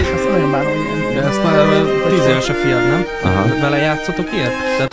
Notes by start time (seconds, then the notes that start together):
0.01 C4 D#4 G4 C5
0.61 G#3 C5
1.22 G3 G4 B4 D5
1.84 C4 C5 D#5
2.43 D4 F4 A#4 F5
3.05 D#4 G5
4.26 C4 C5 G#5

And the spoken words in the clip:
azt nagyon bánom, hogy ilyen, De ezt már tíz volt. éves a fiad, nem? Aha. Vele játszotok ilyet? Tehát